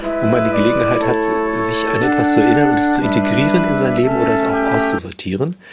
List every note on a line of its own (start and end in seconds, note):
0.00 0.99 G#3
0.00 2.00 E4
0.00 0.99 B4
0.00 0.52 E5
0.52 1.01 D5
0.99 1.99 A3
0.99 2.99 A4
0.99 2.01 C#5
2.00 4.00 D4
2.00 3.00 D4
2.00 3.01 F#5
3.00 4.00 G3
3.00 4.00 B4
3.00 4.99 E5
4.02 4.99 A3
4.02 4.99 C#4
4.02 4.51 A4
4.51 4.99 G4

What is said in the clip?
und man die Gelegenheit hat, sich an etwas zu erinnern und es zu integrieren in sein Leben oder es auch auszusortieren.